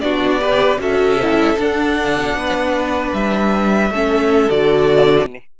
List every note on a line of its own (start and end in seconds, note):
0.00 0.78 B3
0.00 0.39 D4
0.00 0.40 F#4
0.00 0.78 D5
0.39 0.78 G4
0.39 0.79 B4
0.78 1.56 C#4
0.78 1.18 F#4
0.78 2.37 A4
0.78 1.59 E5
1.22 1.56 E4
1.56 3.90 D4
1.56 2.34 D4
1.56 3.13 F#5
2.34 3.12 B3
2.34 3.91 B4
3.13 3.90 G3
3.13 4.50 E5
3.90 4.48 A3
3.90 4.49 C#4
3.90 5.26 A4
4.49 5.26 D3
4.49 5.26 F#4
4.49 5.26 D5